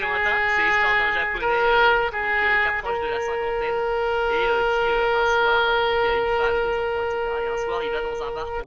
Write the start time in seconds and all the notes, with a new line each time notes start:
0.00 G#4
1.41 A#4
2.11 G#4
2.84 A#4